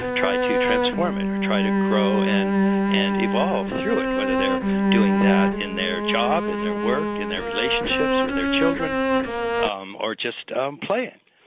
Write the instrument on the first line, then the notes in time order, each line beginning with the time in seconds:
cello
0.00 B3
0.92 G3
3.70 C4
4.61 G3
5.52 G#3
7.38 A#3
7.89 C4
8.29 C#4
8.79 C4
9.24 A#3